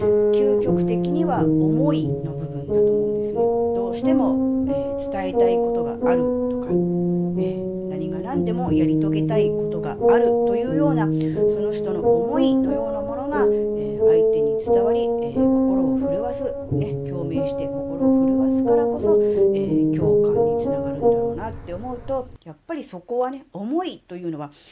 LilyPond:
\new Staff \with { instrumentName = "tuba" } { \time 4/4 \tempo 4 = 90 gis4 f4 dis4 cis4 | gis4 ais4 c'4 cis'4 | ais4 b4 f4 fis4~ | fis8 f8 dis4 gis4 ais4 |
dis4 gis4 ais8 c'8 cis'4 | gis4 a4 ais4 c'4 | cis'4 cis4 cis'4 c'4 | ais8 gis8 g8 dis8 gis8 ais8 cis'8 ais8 | }